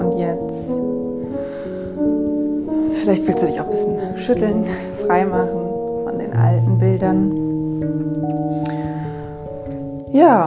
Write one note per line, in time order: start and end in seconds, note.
0.00 0.67 A#3
0.67 1.30 B3
1.30 1.96 C#4
1.96 2.63 D4
2.67 3.32 D#4
3.32 3.65 A#3
3.66 3.98 G#3
3.98 4.32 F#3
4.33 4.66 F3
4.66 4.98 F#3
4.98 5.31 G#3
5.32 6.32 A#3
6.32 6.98 A#2
7.00 9.00 D#3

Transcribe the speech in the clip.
und jetzt. Vielleicht willst du dich auch ein bisschen schütteln, freimachen von den alten Bildern. Ja,